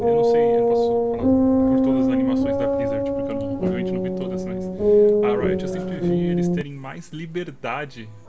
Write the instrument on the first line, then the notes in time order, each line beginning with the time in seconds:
tuba
0.00 A#3
1.22 C4
2.41 C#4
3.59 F#3
4.78 G#3
5.42 F#3
6.01 F3